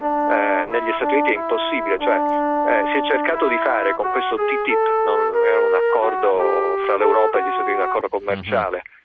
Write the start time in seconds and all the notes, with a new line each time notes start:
0.00 D4
0.70 E4
1.01 D4
1.34 E4
1.99 D4
3.33 E4
4.02 F#4
4.37 G#4
4.68 A4
5.33 A#4
6.01 F#4
6.39 G4
7.00 A4
7.33 F#4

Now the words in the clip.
eh, negli Stati Uniti è impossibile cioè eh, si è cercato di fare con questo TTIP, non era un accordo fra l'Europa e gli Stati Uniti, un accordo commerciale.